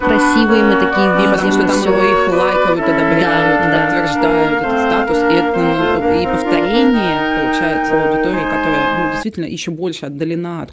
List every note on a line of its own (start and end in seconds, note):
0.00 0.44 B3
0.00 0.47 D4
0.00 1.83 F#4
0.00 0.45 B4
0.47 0.93 A#3
0.47 0.93 C#4
0.47 0.90 C#5
0.90 1.37 B3
0.90 1.14 B3
0.90 1.37 D5
1.14 1.37 C#4
1.37 1.84 B2
1.37 1.83 D4
1.37 1.85 B4
1.83 2.31 A#3
1.83 2.76 F#4
1.83 2.31 C#5
1.83 2.30 C#5
2.30 2.77 B3
2.30 2.76 B4
2.30 2.76 D5
2.76 3.23 C#4
2.76 3.24 E4
2.76 4.14 A4
2.76 3.22 E5
3.22 4.16 D4
3.22 4.62 D4
3.22 6.91 F5
4.14 4.62 A#3
4.14 4.60 A#4
4.62 5.07 A3
4.62 5.08 C4
4.62 5.06 C5
5.06 5.76 A#3
5.06 5.52 D4
5.06 5.52 A#4
5.52 5.75 C4
5.52 5.98 C5
5.77 6.00 A3
5.77 5.97 F4
5.97 6.23 A#3
5.97 6.20 D4
5.97 8.31 A#4
6.23 6.45 C4
6.23 6.43 D#4
6.43 6.68 D4
6.43 6.66 F4
6.70 6.91 A#3
6.70 6.91 D4
6.91 9.22 D#4
6.91 7.84 D#4
6.91 8.31 G5
7.86 8.31 D#3
8.31 9.23 G#3
8.31 9.23 C5
8.31 9.23 G#5